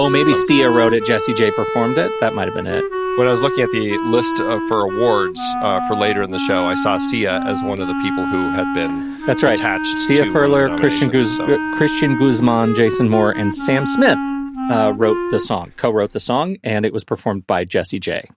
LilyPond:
\new Staff \with { instrumentName = "clarinet" } { \time 4/4 \tempo 4 = 124 fis'4 e'4 a'2~ | a'4. g'8 fis'2 | e'2 fis'4 b4~ | b4 cis'2 c'4 |
cis'2. dis'4~ | dis'2 d'4 dis'4~ | dis'2 gis'8 fis'8 f'8 dis'8 | cis'2 c'4 f'4 | }